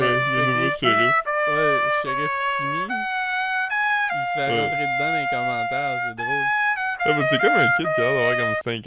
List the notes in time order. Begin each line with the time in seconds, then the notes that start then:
0.00 D5
0.83 E5
1.25 D5
2.05 C#5
2.88 F#5
3.69 G#5
4.09 F5
6.17 G#5
6.76 F#5
6.99 F5
7.19 D#5
7.39 F5
7.83 D#5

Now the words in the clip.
Ouais, il y a un c'était nouveau shérif. Ouais, shérif Timmy. Il se fait Ouais. rentrer dedans dans les commentaires, c'est drôle. Ah, ben, c'est comme un kid qui a l'air d'avoir comme 5